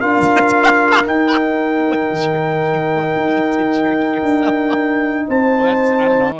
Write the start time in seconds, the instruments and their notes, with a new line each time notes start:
0.00 tuba D4, trombone F4, horn A#4, trumpet F5
1.05 trombone D#4, tuba D#4, trumpet G5
2.10 tuba D#3
3.15 tuba D#4
4.22 tuba D4
5.28 tuba C4, horn C5, trumpet A5